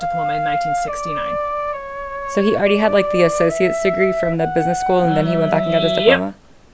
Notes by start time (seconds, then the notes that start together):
0.00 F5
0.87 D5
1.72 C#5
2.63 D5
3.48 E5
4.36 F#5
5.24 E5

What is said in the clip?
diploma in 1969. So he already had like the associate's degree from the business school, and then he went back and got his diploma.